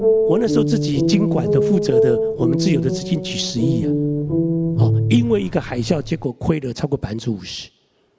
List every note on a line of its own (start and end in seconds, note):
0.00 0.46 A3
0.46 0.93 D3
0.95 1.42 E3
1.42 1.90 G#3
1.90 2.37 A3
2.38 2.85 E3
2.85 3.57 F#3
3.58 3.81 E3
3.81 4.28 D3
4.29 4.76 E3
4.76 5.23 A2